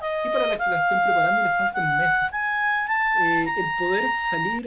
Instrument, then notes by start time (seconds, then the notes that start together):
clarinet
0.00 D#5
0.58 F5
1.73 F#5
2.31 G#5
2.87 A5
3.45 A#5